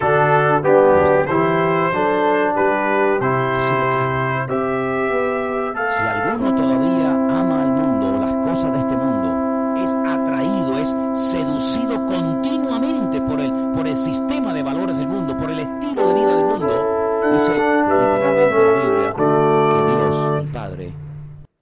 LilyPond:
<<
  \new Staff \with { instrumentName = "trumpet" } { \time 4/4 \tempo 4 = 94 a'4 g'4 c''2 | b'4 c''2 e''4~ | e''4 f''4 g''2~ | g''1~ |
g''1~ | g''1~ | g''2. fis''4 | e''2 d''2 | }
  \new Staff \with { instrumentName = "horn" } { \time 4/4 fis'4 d'4 g'4 a'4 | g'2. c''4~ | c''1~ | c''1~ |
c''1~ | c''1~ | c''4 g'4 a'2 | b'4 a'8 g'8 fis'2 | }
  \new Staff \with { instrumentName = "trombone" } { \time 4/4 d'4 b4 e'4 d'4~ | d'4 e'2 g'4~ | g'4 a'4 e'2~ | e'1~ |
e'1~ | e'1~ | e'4 d'4 e'4. d'8~ | d'8 cis'16 b16 cis'4 a2 | }
  \new Staff \with { instrumentName = "tuba" } { \time 4/4 d4 g8 fis8 e4 fis4 | g4 c2 c'4 | b4 a4 c'2~ | c'1~ |
c'1~ | c'1~ | c'4 b4 cis'4 d'4 | g4 a4 d2 | }
>>